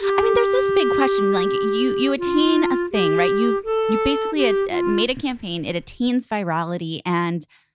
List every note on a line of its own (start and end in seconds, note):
0.00 2.17 G4
2.17 2.89 F4
2.90 3.62 G4
3.63 4.35 A4
4.35 4.69 G4
4.69 5.05 F4